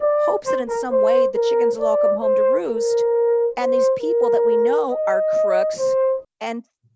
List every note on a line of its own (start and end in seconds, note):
0.00 0.43 D5
0.44 0.66 C5
0.67 0.89 A#4
0.90 1.33 C5
1.33 1.78 A#4
1.78 2.20 D5
2.20 2.65 C5
2.66 3.55 A#4
3.58 3.99 C5
3.99 4.88 A#4
4.88 5.77 D#5
5.77 6.21 C5